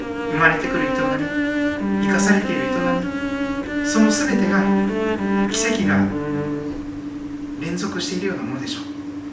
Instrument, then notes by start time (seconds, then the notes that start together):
cello
0.00 A#3
0.62 C4
1.19 D4
1.79 G3
2.43 C4
3.02 C#4
3.66 D4
4.27 G3
4.88 A3
5.18 G3
5.50 A3
5.79 G2
6.09 D3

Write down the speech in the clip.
生まれてくる営み生かされている営みその全てが奇跡が連続しているようなものでしょ